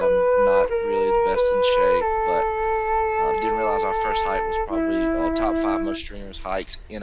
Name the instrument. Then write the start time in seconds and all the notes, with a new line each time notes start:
flute
0.00 B4
0.69 A#4
1.35 B4
2.00 A4
4.69 E4